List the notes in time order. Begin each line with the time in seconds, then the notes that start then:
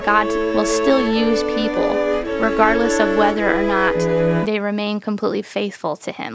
0.00 A3 E4 A4 C#5
1.13 B3 D4 D5
1.73 G#4
2.22 E4 A4 C#5
2.29 C#4
2.81 D4
3.37 E4 G#4 B4
3.92 E3 D4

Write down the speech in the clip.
God will still use people regardless of whether or not they remain completely faithful to him.